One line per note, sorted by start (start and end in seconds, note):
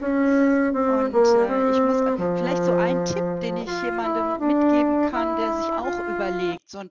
0.00 0.73 C#4
0.73 1.09 C4
1.12 1.47 A#3
1.47 2.17 C4
2.17 3.64 F3
3.66 4.02 F4
4.02 4.39 E4
4.39 5.11 D4
5.11 5.82 E4
5.82 6.55 F4